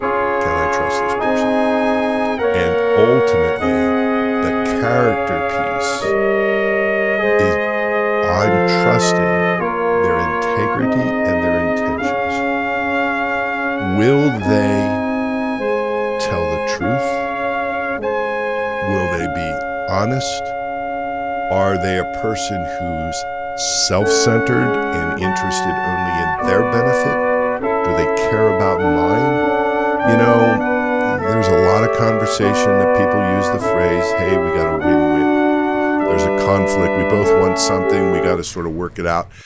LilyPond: <<
  \new Staff \with { instrumentName = "trumpet" } { \time 4/4 \tempo 4 = 50 cis''4 gis''4 fis''2 | f''4 dis''2 f''8 dis''8 | cis''4 dis''4 f''4. fis''8 | gis''2 f''4 gis''4 |
f''1 | fis''4 a''4 d''4 e''4 | fis''4 g''8 fis''8 e''4 d''4 | e''4 fis''4 e''2 | }
  \new Staff \with { instrumentName = "saxophone" } { \time 4/4 gis'2 cis''4 dis''4 | cis''2 c''2 | ais'4 gis'2.~ | gis'4 c''4 cis''4 c''4 |
cis''1~ | cis''2 b'4 a'4~ | a'4 d''8 b'8 cis''4 b'4 | a'8 g'8 fis'4 b'4 a'8 g'8 | }
  \new Staff \with { instrumentName = "trombone" } { \time 4/4 f'4 dis'4 ais'4 gis'4~ | gis'4 ais'4 gis'4 a'4 | f'4 dis'4 cis'2 | dis'4 gis'2.~ |
gis'1 | cis'4 fis'2 e'4 | d'2 a'8 g'8 fis'4 | e'4 d'2 cis'4 | }
  \new Staff \with { instrumentName = "tuba" } { \time 4/4 cis'4 c'4 ais4 c'4 | cis'4 g4 gis4 f4 | ais4 c'4 cis'2 | c'4 gis4 cis'4 gis4 |
cis'1 | a8 gis8 fis4 b4 cis'4 | d'8 cis'8 b4 a4 b4 | cis'4 d'4 g4 a4 | }
>>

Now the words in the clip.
Can I trust this person? And ultimately, the character piece is I'm trusting their integrity and their intentions. Will they tell the truth? Will they be honest? Are they a person who's self centered and interested only in their benefit? Do they care about mine? You know, there's a lot of conversation that people use the phrase, hey, we got a win win. There's a conflict. We both want something. We got to sort of work it out.